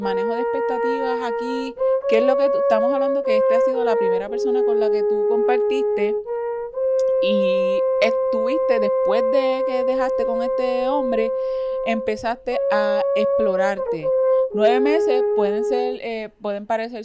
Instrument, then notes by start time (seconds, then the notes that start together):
horn
0.01 A#4
1.76 C5
2.01 C#5
3.24 C5
3.74 A#4
4.28 G#4
6.25 A#4
6.73 C5
12.50 C#5
13.75 C5
13.86 A#4
14.02 C5
14.50 G#4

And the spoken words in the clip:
manejo de expectativas aquí, ¿qué es lo que estamos hablando? Que este ha sido la primera persona con la que tú compartiste y estuviste después de que dejaste con este hombre, empezaste a explorarte, Nueve meses pueden ser, eh, pueden parecer